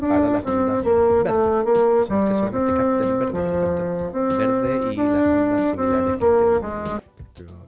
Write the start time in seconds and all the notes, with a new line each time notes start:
0.00 D4
0.44 C4
0.84 A#3
1.26 A3
1.64 A#3
2.09 G3
2.51 C4
3.32 F3
4.12 C4
4.95 D4
5.76 C4
6.19 A#3
6.61 G#3